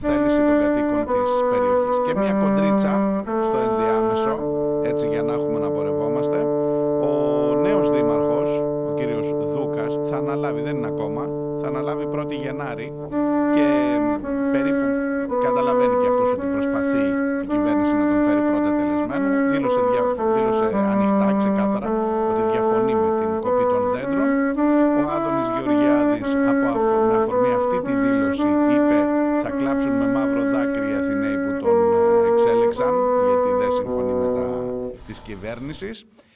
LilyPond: \new Staff \with { instrumentName = "bassoon" } { \time 4/4 \tempo 4 = 55 d'4 b4 g4 a4 | d1~ | d1 | d'4 cis'4 b4 cis'4 |
d'4. cis'8 b8 a8 g4 | a4. b8 cis'8 d'8 e'8 d'8 | cis'8 a8 b8 cis'8 d'4 cis'4~ | cis'4 ais4 b4 b,4 | }